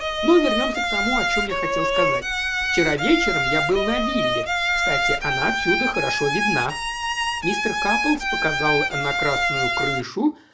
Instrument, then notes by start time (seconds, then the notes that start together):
violin
0.00 D#5
0.74 F5
1.49 C#5
2.22 F#5
2.98 F5
3.74 D#5
4.45 F5
5.21 G5
5.94 G#5
6.69 A#5
7.42 G#5
8.19 G5
8.90 F5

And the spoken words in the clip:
Но вернемся к тому, о чем я хотел сказать. Вчера вечером я был на вилле, кстати, она отсюда хорошо видна». Мистер Каплс показал на красную крышу,